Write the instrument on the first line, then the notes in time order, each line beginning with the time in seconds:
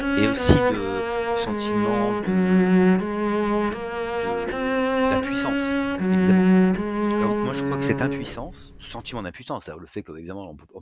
cello
0.00 C#4
0.36 B3
0.75 A#3
1.47 G#3
2.26 F#3
2.99 G#3
3.72 A#3
4.51 C4
5.23 C#4
5.99 F#3
6.76 G#3
7.49 C#3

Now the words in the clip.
et aussi de, de sentiment de, d'impuissance, évidemment. Alors moi je crois que cette impuissance, ce sentiment d'impuissance, le fait qu'évidemment on ne